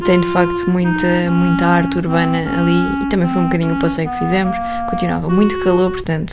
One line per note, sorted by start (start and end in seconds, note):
0.00 0.76 F4
0.82 1.22 D#4
1.22 2.02 C#4
2.04 2.42 C4
2.42 3.19 C#4
3.19 3.58 C4
3.58 3.98 C#4
4.02 4.41 B3
4.41 5.21 A#3
5.26 6.04 F#4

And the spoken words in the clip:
tem de facto muita, muita arte urbana ali, e também foi um bocadinho o passeio que fizemos. Continuava muito calor, portanto,